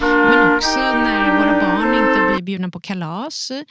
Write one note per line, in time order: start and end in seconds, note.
0.00 0.59 A#3
0.00 0.59 D4
0.00 0.61 F4
0.00 1.83 A#4
0.59 1.20 D#4
0.59 2.38 D#4
0.59 1.79 G4
1.22 1.81 D4
1.79 2.38 C4
1.79 2.38 A4
1.79 2.38 C5